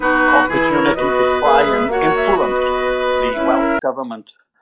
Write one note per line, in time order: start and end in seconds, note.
0.00 0.46 B3
0.00 0.48 D#4
0.00 0.48 F#4
0.00 0.70 B4
0.48 0.95 E3
0.48 0.96 E4
0.48 0.72 G#4
0.72 0.96 A#4
0.72 0.94 C#5
0.94 1.43 B3
0.94 1.41 F#4
0.94 1.91 B4
0.94 1.42 D#5
1.41 1.66 A#3
1.41 1.89 G#4
1.41 1.90 E5
1.66 1.86 G#3
1.86 2.34 A#3
1.86 3.32 F#4
1.86 2.39 C#5
1.86 2.14 F#5
2.15 2.36 E5
2.36 3.34 B3
2.36 3.59 B4
2.36 3.31 D#5
3.33 3.79 C#4
3.33 3.79 E4
3.33 3.79 E5
3.59 3.79 A#4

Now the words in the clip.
opportunity to try and influence the Welsh government